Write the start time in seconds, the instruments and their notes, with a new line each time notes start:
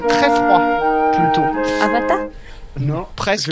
0.00 bassoon A#3, clarinet D4, oboe A#4, flute F5
0.76 bassoon D#3, clarinet D#4, flute G5
1.52 bassoon G#3, oboe G#4, flute C5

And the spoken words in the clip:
très froid plutôt, Avatar? Non, presque.